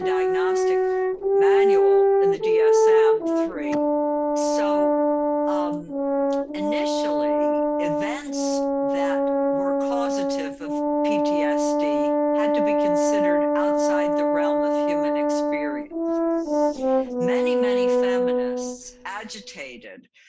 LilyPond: \new Staff \with { instrumentName = "horn" } { \time 4/4 \tempo 4 = 102 fis'2 g'2 | a'4. e'8 d'2~ | d'2 cis'4 d'4~ | d'2 cis'2~ |
cis'2 d'2~ | d'1~ | d'2. e'4 | d'8 c'8 b2. | }